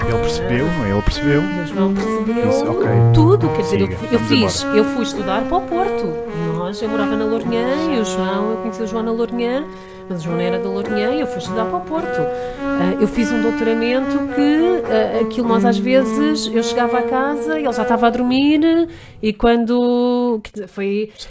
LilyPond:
\new Staff \with { instrumentName = "double bass" } { \time 4/4 \tempo 4 = 105 ais4 dis'4 d'4 g8 a8 | ais4 ais,4 dis4 dis'4 | cis'4 c'4 ais4 gis4 | cis'4 fis2.~ |
fis2 ais4 b4 | fis4 b4 cis'4 d'4~ | d'8 cis'8 b8 ais8 b8 a8 g4 | a4 ais2 b4 | }